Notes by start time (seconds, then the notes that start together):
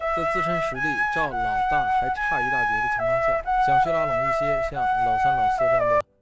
0.00 E5
0.74 G#5
1.30 F#5
2.15 G#5
2.98 E5
3.44 F#5
3.84 E5
4.73 F#5
5.58 E5
5.79 D5